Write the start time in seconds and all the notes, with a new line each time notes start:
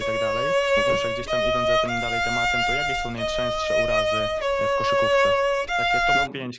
0.00 C#5
1.27 D#5
1.88 F5
3.17 D#5
4.40 C#5
5.67 F5